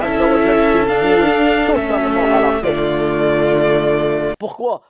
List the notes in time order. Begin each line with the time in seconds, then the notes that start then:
0.00 C#4 E4 A4 E5
0.87 D4 F5
1.73 A3 C#4 E5
2.19 G4
2.61 D3 A3 F4 D5